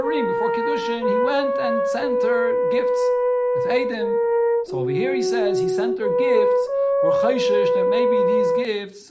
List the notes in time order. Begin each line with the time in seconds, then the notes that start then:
0.02 A#4
1.00 B4
1.31 C#5
1.98 B4
3.98 A#4
4.68 F#4
6.00 B4
6.66 C#5
7.33 B4